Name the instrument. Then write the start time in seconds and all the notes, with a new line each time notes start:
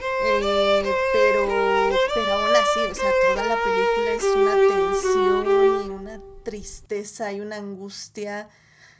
violin
0.00 C5
0.41 D5
0.84 C5
1.49 A#4
1.91 C5
2.08 D5
2.97 C5
3.36 A#4
4.20 G4
5.02 F#4
5.44 G4